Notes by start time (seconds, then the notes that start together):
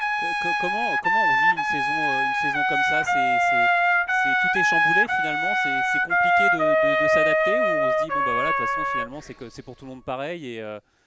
0.00 G#5
1.04 A5
1.56 G#5
2.53 F#5
3.06 F5
4.07 F#5
4.54 G#5
5.07 F#5
6.09 F5
6.58 D#5
8.08 C#5